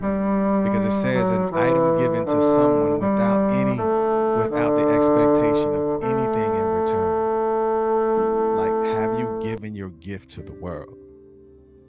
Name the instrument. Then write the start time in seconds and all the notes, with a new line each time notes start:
bassoon
0.01 G3
1.13 F#3
1.50 E3
2.25 D3
3.00 G3
3.76 A3
4.50 D3
6.00 A3